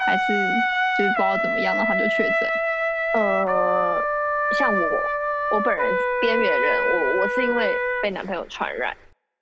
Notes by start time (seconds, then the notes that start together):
0.00 F#5
1.15 E5
3.47 D5
5.77 B4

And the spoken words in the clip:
还是就是不知道怎么样，那他就确诊？呃，像我，我本人边缘人，我我是因为被男朋友传染。